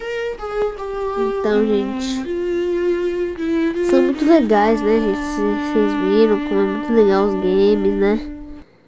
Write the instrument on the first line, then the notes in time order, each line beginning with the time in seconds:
viola
0.00 A#4
0.38 G#4
0.78 G4
1.50 C4
2.24 F4
3.37 E4
3.75 F4
4.14 D#4
4.50 D4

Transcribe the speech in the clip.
Então, gente, são muito legais, né, gente? Vocês viram como é muito legal os games, né?